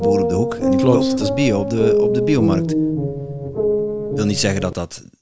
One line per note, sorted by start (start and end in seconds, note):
0.00 0.59 A#3
0.61 1.20 C4
1.20 1.78 C#4
1.78 2.36 G#3
2.37 2.66 E3
2.66 2.95 D#3
2.95 3.54 C#3
3.55 4.11 G#3
4.11 4.70 C#3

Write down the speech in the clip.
boer op de hoek. En die Klopt. verkoopt het als bio op de, op de biomarkt. wil niet zeggen dat dat,